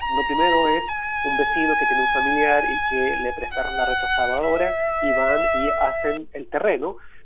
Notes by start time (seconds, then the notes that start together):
0.00 A#5
0.88 G#5
3.50 F#5
4.42 E5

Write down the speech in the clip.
Lo primero es un vecino que tiene un familiar y que le prestaron la retroexcavadora y van y hacen el terreno,